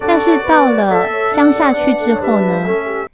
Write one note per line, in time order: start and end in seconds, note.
0.00 0.22 D4
0.00 0.89 F#4
0.00 0.43 A4
0.00 0.88 D5
0.22 0.44 C#4
0.43 0.88 B3
0.43 0.65 B4
0.65 1.09 D5
0.88 1.31 A3
0.88 1.73 A4
0.88 1.33 E5
1.11 1.33 C#5
1.31 1.53 D4
1.31 2.11 D5
1.31 2.22 F#5
1.56 1.77 C#4
1.73 1.99 B3
1.73 2.62 D4
1.99 2.20 A3
2.11 2.20 C#5
2.20 2.63 G3
2.20 2.64 B4
2.20 3.07 E5
2.63 3.07 A3
2.63 3.07 C#4
2.63 2.85 A4
2.85 3.07 G4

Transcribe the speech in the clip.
但是到了乡下去之后呢，